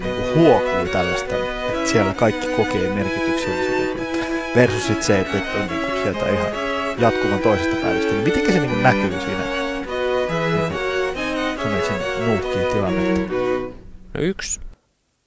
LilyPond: <<
  \new Staff \with { instrumentName = "violin" } { \time 4/4 \tempo 4 = 140 dis''4. e''8 fis''4 dis''4 | e''4 fis''2 gis''4 | a''4~ a''16 gis''2~ gis''8.~ | gis''16 fis''4 e''4 dis''4 e''8.~ |
e''16 fis''4 g''2 fis''8.~ | fis''16 g''4 fis''4.~ fis''16 dis''4 | e''4 fis''4 gis''8 fis''8 e''4 | fis''8 e''8 dis''4 cis''4 b'4 | }
  \new Staff \with { instrumentName = "violin" } { \time 4/4 b'2 cis''4 b'4~ | b'8 ais'8 b'2.~ | b'2.~ b'16 e''8.~ | e''8. dis''8 cis''4 c''4 cis''8.~ |
cis''16 b'2 a'4.~ a'16~ | a'16 b'4 cis''4.~ cis''16 b'4~ | b'4 cis''4 dis''4 cis''4~ | cis''4 b'4 ais'4 fis'4 | }
  \new Staff \with { instrumentName = "viola" } { \time 4/4 fis'1 | e'4 dis'2 e'4 | fis'4~ fis'16 e'4. fis'8 e'8 dis'16~ | dis'16 cis'8 dis'8 e'8 fis'8 gis'4.~ gis'16~ |
gis'16 fis'4 e'2 d'8.~ | d'4~ d'16 cis'4.~ cis'16 fis'4 | gis'4 fis'4 dis'4 gis'4 | fis'2 e'4 dis'4 | }
  \new Staff \with { instrumentName = "cello" } { \time 4/4 b,4 b4 ais4 b4 | cis'4 b2 e'4 | dis'4~ dis'16 e'4. dis'8 cis'8 b16~ | b16 ais8 c'8 cis'4 gis4 cis'8.~ |
cis'16 dis'4 e'4 cis'4 d'8.~ | d'16 g4 ais4.~ ais16 b4 | e4 ais4 c'4 cis'8 b8 | ais4 b4 fis4 b,4 | }
>>